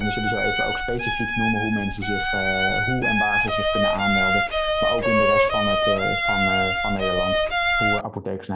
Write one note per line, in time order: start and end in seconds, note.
0.00 0.98 F#5
0.98 1.98 G#5
2.01 3.01 F#5
3.01 3.47 G#5
3.47 3.97 D#5
3.98 4.48 F5
4.50 5.00 D#5
5.02 5.49 C#5
5.49 5.98 D#5
5.98 6.98 F5
6.99 7.49 D#5
7.50 8.00 F5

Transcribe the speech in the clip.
En we zullen zo even ook specifiek noemen hoe mensen zich, uh, hoe en waar ze zich kunnen aanmelden. Maar ook in de rest van, het, uh, van, uh, van Nederland, hoe apothekers en